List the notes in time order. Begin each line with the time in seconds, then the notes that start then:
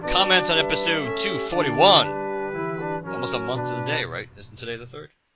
0.00 B3 D4 F#4 D5
0.27 F#3
0.52 G3 B4 E5
1.00 A3 C#4 A4
1.25 G4
1.51 D3 D4 F#4 D5
2.02 G3 G4 B4
2.53 E3 E4
2.80 D4
3.02 F#3 C#4 F#4 A#4
3.53 B2 D4 B4